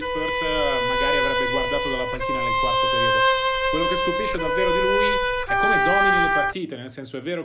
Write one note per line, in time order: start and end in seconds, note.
0.00 2.19 B4
2.19 4.37 C5
4.37 5.46 B4
5.47 6.53 G4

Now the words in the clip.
Spurs magari avrebbe guardato dalla panchina nel quarto periodo. Quello che stupisce davvero di lui è come domini le partite, nel senso è vero